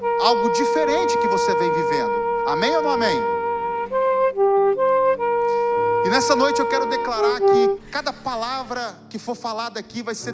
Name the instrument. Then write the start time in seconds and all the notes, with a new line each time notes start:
saxophone
0.00 A#4
3.90 C5
4.32 G4
4.75 C5
5.16 A#4
7.14 G#4
7.36 G4